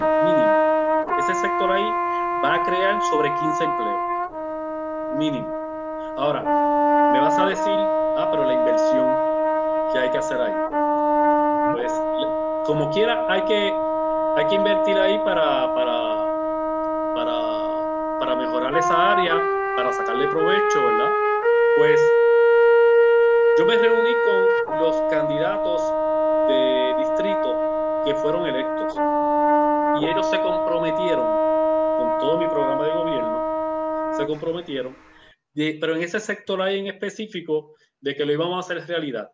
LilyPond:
\new Staff \with { instrumentName = "trombone" } { \time 4/4 \tempo 4 = 56 dis'4 f'2. | dis'2 d'4 dis'4~ | dis'2 d'4 dis'4~ | dis'1~ |
dis'4. f'8 g'4 gis'4 | ais'2. dis'4~ | dis'2. d'4 | dis'1 | }